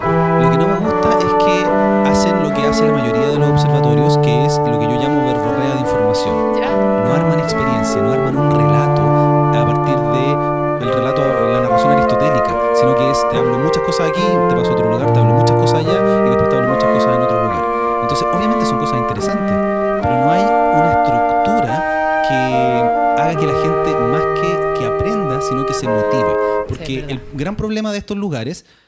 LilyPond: <<
  \new Staff \with { instrumentName = "flute" } { \time 4/4 \tempo 4 = 72 b'4 d''4 e''2 | fis''1 | e''2 d''2~ | d''4 dis''4 f''8 dis''8 d''4 |
c''2 ais'4 dis''4~ | dis''4 d''2 dis''4 | f''2 g''4 f''4 | dis''2. c''4 | }
  \new Staff \with { instrumentName = "horn" } { \time 4/4 g'4 a'4 b'4 a'4~ | a'2. b'4~ | b'4 a'8 g'8 f'2~ | f'4 c''2 ais'4~ |
ais'4 a'4 f'4 ais'4 | c''4 ais'2.~ | ais'1~ | ais'2. gis'4 | }
  \new Staff \with { instrumentName = "trombone" } { \time 4/4 e'4 d'2 cis'4 | d'1~ | d'4 cis'4 d'2~ | d'4 g'4 f'2 |
g'4 f'8 dis'8 d'4 g'4 | f'2. g'4 | d'2 dis'4. d'8 | g'2. dis'4 | }
  \new Staff \with { instrumentName = "double bass" } { \time 4/4 e4 fis4 g4 a4 | d2 d'8 cis'8 b8 a8 | g8 e8 a4 d2~ | d4 c'8 ais8 a4 ais4 |
dis4 f4 ais,4 g4 | a4 ais4 a4 g4 | ais2 dis'4 ais4 | dis2. gis4 | }
>>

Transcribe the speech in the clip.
Lo que no me gusta es que hacen lo que hace la mayoría de los observatorios, que es lo que yo llamo verborrea de información. ¿Ya? No arman experiencia, no arman un relato a partir de el relato, la narración aristotélica, sino que es te hablo muchas cosas aquí, te paso a otro lugar, te hablo muchas cosas allá y después te hablo muchas cosas en otro lugar. Entonces, obviamente son cosas interesantes, pero no hay una estructura que haga que la gente más que, que aprenda, sino que se motive. Porque el gran problema de estos lugares